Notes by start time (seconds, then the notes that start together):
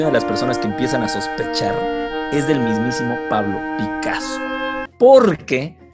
0.00 D4 F4 A#4 F5
0.68 D#4 G5
1.40 A#3 F5
1.77 D4
2.08 D#3 D#4 G5
3.51 D#4
4.17 C4 C5 G#5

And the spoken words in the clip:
una de las personas que empiezan a sospechar es del mismísimo Pablo Picasso, porque